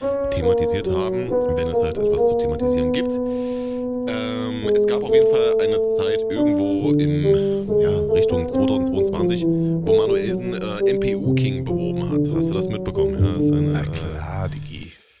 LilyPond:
\new Staff \with { instrumentName = "tuba" } { \time 4/4 \tempo 4 = 139 cis'4 ais4 fis4 b4 | ais8 gis8 ais4 b2~ | b2~ b8. gis4 a16~ | a2~ a8. d'4 d16~ |
d8. g4 gis4 a8 b8 c'16~ | c'8. g8 f8 e4 a8 g8 fis16~ | fis4 g4 c4 f4 | d8 e8 fis4 g8 g,8 d4 | }